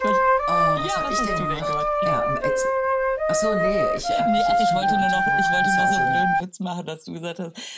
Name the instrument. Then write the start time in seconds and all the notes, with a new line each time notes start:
flute
0.00 C5
0.38 D5
0.76 D#5
1.60 D5
2.41 C5
3.17 D#5
4.03 F5
4.80 G5